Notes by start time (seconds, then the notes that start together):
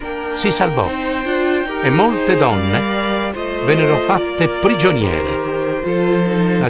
0.00 A#3 D4 A#4 G5
0.84 C4 D#4 C5
1.24 D4 F4
1.63 D#4 G4 A#4
2.08 G#4 C5
2.48 G3 A#4 D5 F5
3.32 A3 F4 C5 D#5
4.15 A#3 A#4 D5
4.99 D#3 G4 C5
5.82 F3 F4 A4
6.25 D#4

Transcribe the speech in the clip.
si salvò e molte donne vennero fatte prigioniere. La